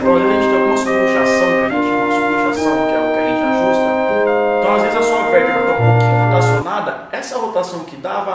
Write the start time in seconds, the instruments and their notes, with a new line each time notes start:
0.00 tuba C4, trombone D#4, horn G4, trumpet C5
0.83 trombone G4, horn C5, trumpet D#5
1.69 tuba D4, trombone F4, horn A#4, trumpet F5
2.56 trombone D#4, tuba D#4, trumpet G5
3.42 tuba C4, horn C5
4.08 tuba G#3
4.26 trumpet F5
4.91 tuba A#3, horn A#4
5.33 trombone C4
5.77 tuba A#2, trombone D4
6.24 horn G#4